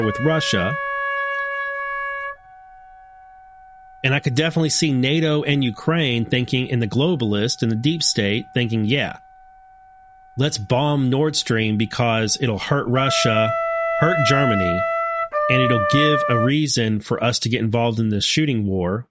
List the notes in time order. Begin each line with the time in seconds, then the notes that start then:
0.00 C#5
2.35 F#5
12.95 E5
15.32 D5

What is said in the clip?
with Russia. And I could definitely see NATO and Ukraine thinking, in the globalist and the deep state, thinking, yeah, let's bomb Nord Stream because it'll hurt Russia, hurt Germany, and it'll give a reason for us to get involved in this shooting war.